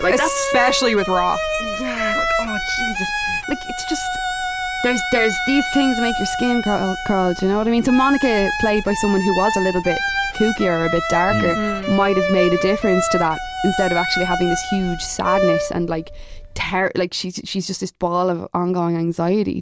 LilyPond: \new Staff \with { instrumentName = "violin" } { \time 4/4 \tempo 4 = 122 cis''2 dis''2 | e''4 fis''4 gis''4 fis''4~ | fis''1~ | fis''1 |
gis''2 a''2 | g''4 fis''8 e''2~ e''8 | d''2 e''4 fis''4~ | fis''2. d''4 | }